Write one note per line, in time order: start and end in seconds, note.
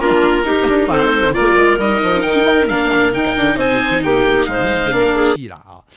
0.00 0.43 A#3
0.00 0.42 D4
0.00 0.45 F4
0.00 0.90 A#4
0.43 0.66 D#4
0.43 1.33 D#4
0.43 0.89 G4
0.68 0.89 D4
0.89 1.34 C4
0.89 1.34 A4
0.89 1.33 C5
1.33 1.56 A#3
1.33 1.78 F4
1.33 3.57 A#4
1.33 1.78 D5
1.56 1.78 G#3
1.78 2.00 G3
1.78 2.69 D#4
1.78 2.21 D#5
2.02 2.24 F3
2.21 2.68 D#3
2.21 2.66 G5
2.67 3.14 A#3
2.67 3.12 D4
2.67 3.12 F5
3.12 4.91 D#4
3.12 3.36 D#4
3.12 3.58 G5
3.36 3.57 D4
3.57 4.01 C4
3.57 4.01 C5
3.57 4.03 G#5
4.03 4.47 A#3
4.03 4.48 G4
4.03 4.45 G5
4.45 4.92 G#3
4.45 4.95 C5
4.45 5.35 F5
4.91 5.36 A#3
4.91 5.36 D4
4.91 5.15 A#4
5.15 5.36 G#4